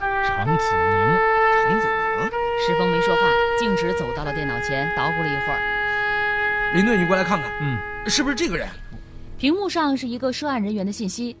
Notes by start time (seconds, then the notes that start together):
0.00 G4
0.45 A4
2.31 A#4
4.24 G#4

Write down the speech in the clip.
常子宁，常子宁。石峰没说话，径直走到了电脑前，捣鼓了一会儿。林队，你过来看看，嗯，是不是这个人？屏幕上是一个涉案人员的信息。